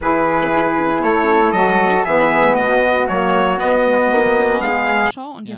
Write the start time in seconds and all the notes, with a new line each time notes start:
0.01 E3 E4 G#4 B4
1.02 A3 A4 C#5
1.52 F#3 F#4 D#5
2.04 E3 B3 G#4 E5
2.53 B2 F#4 D#5
3.08 F#3 A#3 C#5
3.58 B3 D#5
4.11 A#3
4.60 G#3 G#4 F5